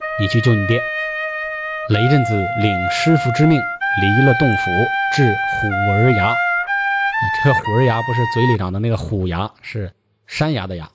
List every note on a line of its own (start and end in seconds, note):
0.00 1.91 D#5
1.92 3.80 F5
3.80 5.70 G5
5.70 6.65 F5
6.66 7.13 G5
7.13 7.60 A5
7.64 8.55 A#5